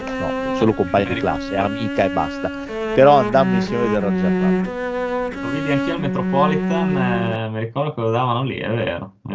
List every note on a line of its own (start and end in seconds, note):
0.00 0.67 C4
0.69 2.68 C#4
2.68 2.99 A3
2.99 3.33 G#3
3.33 3.66 F#3
3.67 3.99 G#3
3.99 4.65 F#3
4.65 5.32 B3
5.34 5.98 C#4
5.98 7.31 F#3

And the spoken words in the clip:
No, solo compagna di classe, amica e basta. Però andammo insieme a vedere Roger Rabbit. Lo vidi anch'io al Metropolitan, eh, mi ricordo che lo davano lì, è vero, è